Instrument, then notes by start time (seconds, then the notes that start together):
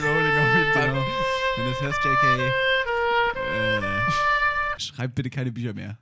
oboe
0.01 A4
0.93 C5
1.90 D5
2.38 C5
2.85 A#4
3.35 C5
3.81 D5